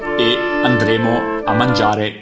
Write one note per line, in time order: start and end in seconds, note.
0.00 0.48 D3
0.00 0.97 F4
0.00 1.42 A4
0.00 0.94 D5
0.48 0.95 D4
0.96 1.44 A3
0.96 1.43 E4
0.96 1.40 C5
1.40 1.91 B3
1.40 1.90 D4
1.40 1.67 G4
1.40 1.87 D5
1.67 1.91 F4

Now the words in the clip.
e andremo a mangiare